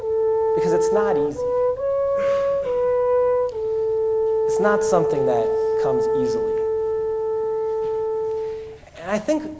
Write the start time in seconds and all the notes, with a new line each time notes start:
0.00 A4
1.34 B4
1.76 C#5
2.64 B4
3.51 A4